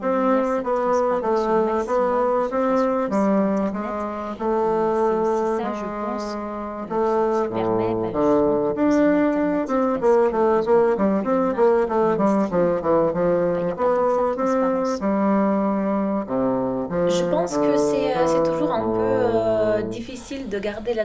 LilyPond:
\new Staff \with { instrumentName = "bassoon" } { \time 4/4 \tempo 4 = 96 c'4 b4 a4 b4 | c'4 g4 gis4 a4~ | a4 gis2 a4 | a,4 d4 d'4. c'8 |
ais8 a8 ais8 g8 c'8 ais8 a8 g8 | f8 e8 f4 b4 c'4 | g2 c4 f4 | d4 e4 a,2 | }